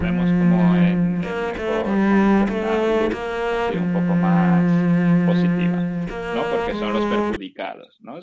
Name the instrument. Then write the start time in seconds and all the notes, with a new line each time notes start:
cello
0.00 F3
1.23 A#3
1.57 A3
1.85 G3
2.48 A3
3.12 A#3
3.73 F3
6.09 A#3
6.70 G#3